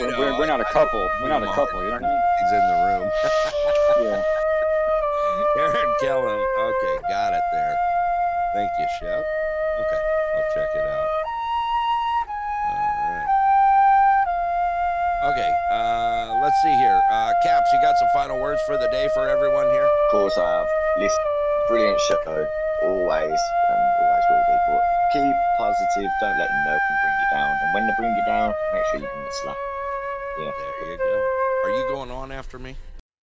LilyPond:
\new Staff \with { instrumentName = "flute" } { \time 4/4 \tempo 4 = 60 dis''2 f''4 dis''8 d''8 | dis''4 d''4 c''4 f''4~ | f''4 dis''2~ dis''16 ais''8.~ | ais''16 gis''4 g''4 f''4.~ f''16~ |
f''16 g''4 f''4 dis''4 d''8.~ | d''16 dis''4 d''4 dis''4 f''8.~ | f''2 g''2 | f''8 dis''8 cis''2 c''4 | }